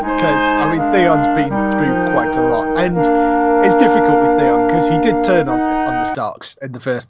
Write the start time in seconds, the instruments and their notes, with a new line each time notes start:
0.00 bassoon G#3, clarinet D#4, flute G#5
0.06 oboe C5
0.75 clarinet D4, oboe A#4, flute F5
1.49 bassoon G3, clarinet D#4, flute G5
1.84 bassoon F3
2.23 bassoon D#3
2.92 bassoon A#3, clarinet D4, flute F5
5.44 clarinet D#4, bassoon D#4, flute F#5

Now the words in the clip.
because I mean Theon's been through quite a lot, and it's difficult with Theon because he did turn on on the Starks in the first